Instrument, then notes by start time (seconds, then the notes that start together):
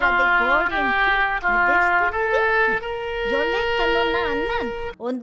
oboe
0.00 F4
0.70 G4
1.42 F4
2.11 A4
2.81 A#4